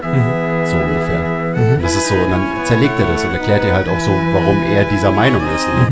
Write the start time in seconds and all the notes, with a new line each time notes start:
0.00 E3 B3 G#4 E5
1.53 A4 F#5
1.78 E4 B4 G#5
2.03 D#4
2.32 C#4 C#5
2.56 B3
2.81 A3 F#5
3.31 B3 D#4 B4
3.85 E3 E4 G#5
4.89 E4
5.14 C#5
5.39 C4 D#4 D#5